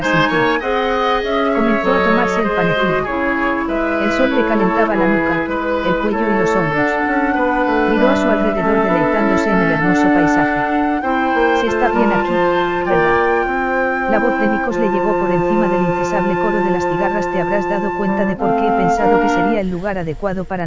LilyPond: <<
  \new Staff \with { instrumentName = "flute" } { \time 4/4 \tempo 4 = 98 gis''4 fis''4 e''4 dis''4~ | dis''4 cis''4 e''4 cis''4 | b'2 cis''4 fis''4~ | fis''4 e''2. |
fis''2 g''4 a''4~ | a''4 g''2. | a''1~ | a''2 f''2 | }
  \new Staff \with { instrumentName = "oboe" } { \time 4/4 c''8 cis''8 dis''4. cis''4. | c''4 gis'4 b'4. a'8 | gis'4 b'4 a'2 | b'2 a'2~ |
a'2 c''4. ais'8 | c''4 d''4 c''2~ | c''1~ | c''2. ais'4 | }
  \new Staff \with { instrumentName = "clarinet" } { \time 4/4 dis'4 gis'2 a'4 | gis'8 fis'8 e'2.~ | e'2. d'4~ | d'2 cis'8 d'8 e'8 cis'8 |
d'2 e'4 f'4~ | f'2. e'4 | f'1~ | f'2 c'4 d'4 | }
  \new Staff \with { instrumentName = "bassoon" } { \time 4/4 gis8 ais8 c'4 cis'4 fis4 | gis4 cis4 gis4 a4 | e4 gis4 a4 d'8 cis'8 | b8 a8 g4 a8 b8 cis'8 a8 |
d'2 c'8 ais8 a8 g8 | f4 ais4 c'2 | f1~ | f4. g8 a4 ais4 | }
>>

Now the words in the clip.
asintió. Comenzó a tomarse el panecillo. El sol le calentaba la nuca, el cuello y los hombros. Miró a su alrededor deleitándose en el hermoso paisaje. Se está bien aquí, ¿verdad? La voz de Nikos le llegó por encima del incesable coro de las cigarras. Te habrás dado cuenta de por qué he pensado que sería el lugar adecuado para